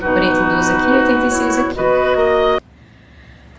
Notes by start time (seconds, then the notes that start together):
0.00 B2 D#4 F#4 B4
1.29 E4 C#5
1.74 B3 F#4 B4 D#5
2.15 A#3 D#5